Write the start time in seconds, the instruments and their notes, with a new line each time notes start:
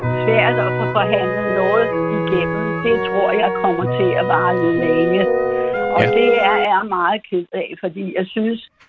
0.00 tuba B2, trombone D#4, horn F#4, trumpet B4
0.96 tuba G#3, trombone G#4, horn B4, trumpet D#5
1.46 tuba F#3
1.90 tuba E3, trumpet C#5
2.85 tuba F#3, trombone F#4, horn A#4
3.78 tuba B2, horn B4
3.86 trumpet D#5
4.75 tuba B3, trombone B3, horn F#4
5.24 tuba A#3
5.72 tuba G#3, horn G#4, trumpet F5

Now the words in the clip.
svært at få forhandlet noget igennem. Det tror jeg kommer til at vare længe. Og Ja. det er jeg er meget ked af, fordi jeg synes,